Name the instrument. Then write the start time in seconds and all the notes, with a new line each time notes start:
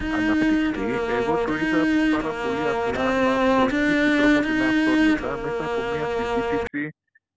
cello
0.00 D#4
0.75 A#3
1.48 D#4
2.20 A#3
2.96 C4
3.70 D4
4.43 D#4
5.19 A#3